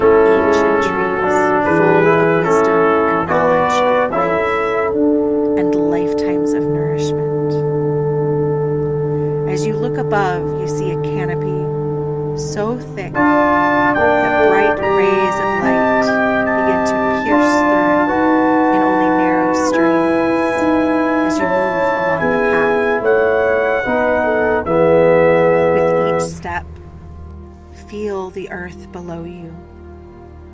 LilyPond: <<
  \new Staff \with { instrumentName = "trumpet" } { \time 4/4 \tempo 4 = 73 a'2 b'4 a'4 | d''4 e''4 fis''2~ | fis''1~ | fis''1 |
a''4 g''4 ais''4 a''8 g''8 | a''1 | gis''2 a''4 gis''4 | fis''2 e''2 | }
  \new Staff \with { instrumentName = "horn" } { \time 4/4 e'4 fis'4 gis'4 e'4 | b'4 a'2.~ | a'1~ | a'1 |
d''2. dis''4~ | dis''4 d''4 b'2~ | b'2 cis''4 gis'4 | cis''4 b'8 a'8 gis'2 | }
  \new Staff \with { instrumentName = "trombone" } { \time 4/4 cis'4. d'4 e'8 cis'4 | fis'4 e'4 d'2~ | d'1~ | d'1 |
f'4 d'4 g'2~ | g'4 f'4 fis'2 | e'1~ | e'4 dis'4 b2 | }
  \new Staff \with { instrumentName = "tuba" } { \time 4/4 a8 gis8 fis4 e4 a4 | b4 cis'4 d'2 | d1~ | d1 |
d'4 ais8 a8 g4 c'4~ | c'4 d'4 dis'2 | e'4 dis'4 cis'4 b4 | a4 b4 e2 | }
>>